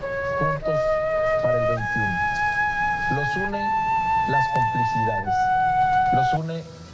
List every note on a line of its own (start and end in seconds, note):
0.00 0.58 C#5
0.62 1.76 D#5
1.76 3.49 G#5
3.51 5.24 A5
5.24 6.37 F#5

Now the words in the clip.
juntos para el 21. Los une las complicidades, los une